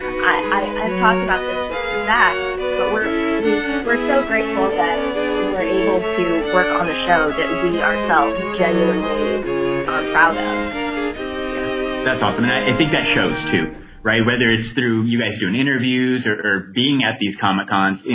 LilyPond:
<<
  \new Staff \with { instrumentName = "violin" } { \time 4/4 \tempo 4 = 140 b'2 cis''4 dis''4 | f''4 fis''4 d''4 e''4 | fis''4 e''2 d''4~ | d''4 cis''4 e''4 fis''4 |
gis''8 fis''8 e''4 dis''4 cis''4 | dis''2 cis''4 dis''4 | f''2 dis''2~ | dis''4 f''2 g''4 | }
  \new Staff \with { instrumentName = "violin" } { \time 4/4 fis'4 gis'8 b'4 ais'8 b'4~ | b'4 cis''4 b'4 a'4~ | a'4 gis'4 a'2 | gis'4 a'4 cis''4 d''4 |
dis''4 cis''4 c''4 cis''4~ | cis''4 c''4 gis'4 g'4 | c''4 ais'8 gis'8 g'2~ | g'4 c''4 ais'2 | }
  \new Staff \with { instrumentName = "viola" } { \time 4/4 dis'2 fis'2 | gis'4 fis'2 e'4 | d'8 cis'8 b4 cis'4 d'8 cis'8 | d'4 e'4 a'2 |
gis'2~ gis'8. fis'16 e'8 fis'16 gis'16 | a'4 gis'8 fis'8 f'4 dis'4~ | dis'4 d'4 dis'2~ | dis'2 d'4 ais4 | }
  \new Staff \with { instrumentName = "cello" } { \time 4/4 b8 ais8 gis4 fis4 b4 | ais8 gis8 ais4 b4 cis'4 | d'4 e'4 a4 b4~ | b4 a2 d'4 |
c'4 cis'4 gis4 a8 gis8 | fis4 gis4 cis4 c'8 ais8 | gis4 ais4 c'2~ | c'8 ais8 gis4 ais4 dis4 | }
>>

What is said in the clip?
I, I I've talked about this with Zach, but we're we we're so grateful that we're able to work on a show that we ourselves genuinely are proud of. Yeah, that's awesome, and I, I think that shows too, right? Whether it's through you guys doing interviews or, or being at these comic cons, you